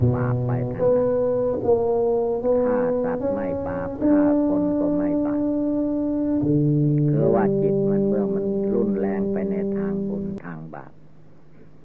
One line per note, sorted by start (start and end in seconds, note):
0.00 0.78 B2
0.78 1.58 B3
1.63 2.42 A#3
2.42 3.20 B3
3.20 4.00 C#4
4.01 6.41 D4
6.42 7.19 D3
7.19 10.38 G3